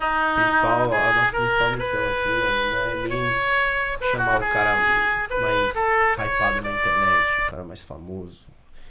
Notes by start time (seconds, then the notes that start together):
0.00 D#4
0.91 G#4
1.32 A#4
1.78 B4
3.09 C#5
4.00 B4
4.17 F#4
4.40 G#4
5.29 B4
5.75 A4
6.17 C#5
6.63 D5